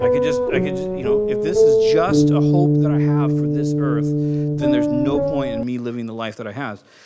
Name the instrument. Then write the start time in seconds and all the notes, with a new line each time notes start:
tuba
0.00 B3
0.54 F#3
1.03 G#3
1.54 A3
2.07 D3
4.60 D4
5.13 C#4